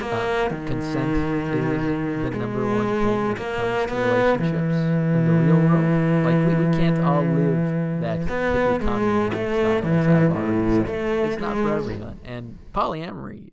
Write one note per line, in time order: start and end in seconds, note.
0.00 0.50 A#3
0.50 2.31 D#3
2.33 3.36 G#3
3.37 3.88 A#3
3.88 4.39 B3
4.39 8.27 E3
8.28 8.80 B3
8.80 9.31 G#3
9.33 9.82 A3
9.82 10.34 E3
10.34 10.86 A2
10.86 11.37 A3
11.37 11.89 G#3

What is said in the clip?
um, consent is the number one thing when it comes to relationships in the real world. Like, we, we can't all live that hippie commune lifestyle, as I've already said. It's not for everyone, and polyamory